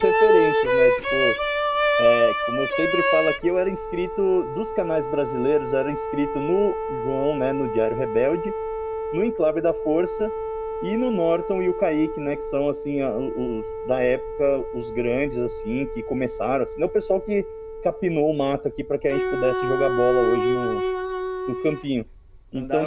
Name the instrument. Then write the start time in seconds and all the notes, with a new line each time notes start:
violin
0.00 A4
0.65 B4
1.03 C#5
1.37 D5
2.70 C#5
3.41 A4
19.10 F#4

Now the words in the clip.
referências, né? Tipo, é, como eu sempre falo aqui, eu era inscrito dos canais brasileiros, era inscrito no João, né? No Diário Rebelde, no Enclave da Força e no Norton e o Kaique, né? Que são assim os da época os grandes assim que começaram, assim, né, o pessoal que capinou o mato aqui para que a gente pudesse jogar bola hoje no, no campinho. Então,